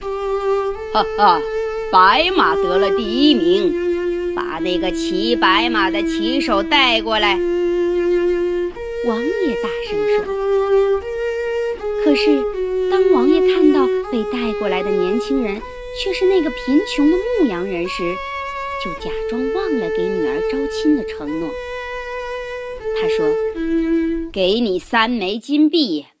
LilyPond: \new Staff \with { instrumentName = "viola" } { \time 4/4 \tempo 4 = 79 g'4 a'2 g'4 | f'2 e'2~ | e'4. f'2 ais'8~ | ais'4 gis'8 g'4 ais'4 gis'8~ |
gis'8 fis'2 gis'4.~ | gis'8 b'2. cis''8~ | cis''4 a'2. | b'2 a'4 e'4 | }